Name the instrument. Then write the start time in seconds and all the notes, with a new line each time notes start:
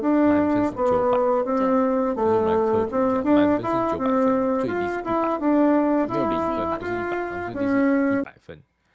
bassoon
0.00 D4
0.75 B3
1.44 C4
2.15 A3
2.91 C4
3.23 D4
3.62 E4
3.97 C4
4.67 F4
5.04 E4
5.39 D4
6.08 E4
6.81 F4
7.53 C#4